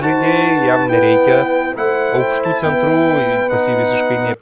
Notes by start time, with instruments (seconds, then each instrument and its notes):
0.00 tuba D#4, trombone F#4, horn C5, trumpet A5
0.46 horn B4
0.88 trombone B3, tuba E4, trumpet G5
1.74 tuba A3, trombone E4, horn C5, trumpet F#5
2.19 trumpet G5
2.44 trumpet A5
2.62 tuba B3, horn B4, trumpet G5
3.49 trombone D#4, trumpet F#5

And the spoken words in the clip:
žaidėjai, jam nereikia aukštų centrų, pas jį visiškai ne,